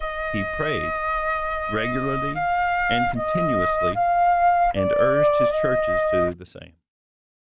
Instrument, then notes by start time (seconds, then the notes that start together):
flute
0.00 D#5
2.35 F5
3.14 D#5
3.94 F5
4.74 D5
5.50 D#5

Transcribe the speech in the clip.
He prayed regularly and continuously and urged his churches to do the same